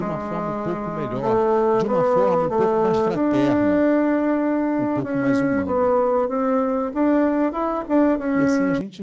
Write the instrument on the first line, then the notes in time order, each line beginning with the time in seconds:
bassoon
0.00 G#3
1.21 A3
1.87 B3
2.49 A3
3.14 D4
5.03 C#4
5.66 B3
6.28 C4
6.94 D4
7.52 E4
7.88 D4
8.18 C#4